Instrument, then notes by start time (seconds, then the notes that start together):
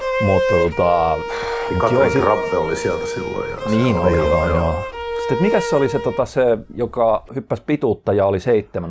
violin
0.00 C5
0.70 A#4
3.59 C5
4.92 A#4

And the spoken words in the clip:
Mutta tota, Niin Katrin Krabbe oli sieltä silloin. Ja Niin oli, ihan- joo, joo. Sitten mikä se oli se, tota, se, joka hyppäsi pituutta ja oli seitsemän?